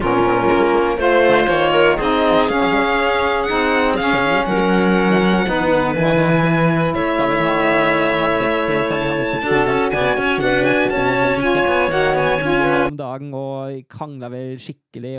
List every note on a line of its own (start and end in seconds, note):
0.00 0.49 A#2
0.00 0.98 C#4
0.00 0.97 F4
0.00 1.00 A#4
0.52 0.97 A#3
0.97 1.46 A3
0.97 1.97 F4
0.97 1.71 C5
0.97 1.48 C5
1.48 1.97 A#3
1.48 1.97 C#5
1.71 1.95 A#4
1.96 2.48 C4
1.96 2.49 D#4
1.96 4.44 G#4
1.96 2.48 D#5
2.48 3.47 C#4
2.48 3.42 F5
3.42 3.96 D#4
3.42 3.92 F#5
3.51 3.99 C4
3.96 5.45 C#4
3.96 4.46 C#4
3.96 4.45 F5
4.45 5.45 F#3
4.45 5.46 A#4
4.45 5.93 F#5
5.45 5.94 B3
5.45 5.95 D#4
5.45 6.94 B4
5.94 6.94 E3
5.94 9.42 E4
5.94 6.93 G#5
6.93 9.42 A3
6.93 9.42 C#5
6.93 8.90 E5
8.90 9.89 A5
9.42 9.66 D4
9.42 11.39 F#4
9.42 9.91 A4
9.66 9.91 C#4
9.90 10.17 B3
9.90 10.16 D5
9.90 10.39 G#5
10.17 10.41 C#4
10.17 10.42 C#5
10.40 10.90 D4
10.40 10.92 B4
10.40 10.64 F#5
10.64 10.89 G#5
10.89 11.65 C#4
10.89 12.63 C#5
10.89 11.38 A5
11.39 11.89 F4
11.39 11.89 G#5
11.66 11.91 B3
11.89 12.13 A#3
11.89 12.38 F#4
11.89 12.16 F#5
12.13 12.38 B3
12.13 12.89 G#5
12.40 12.89 C#4
12.40 12.89 F4
12.63 12.88 B4